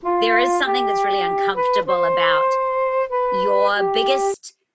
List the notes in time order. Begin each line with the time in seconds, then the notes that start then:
0.02 F4
0.63 G4
1.53 B4
1.86 C5
3.09 B4
3.73 G4